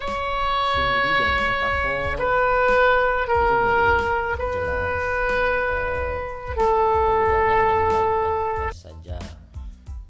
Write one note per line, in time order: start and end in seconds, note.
0.00 2.17 C#5
2.18 3.27 B4
3.27 4.36 A#4
4.38 6.56 B4
6.56 8.72 A4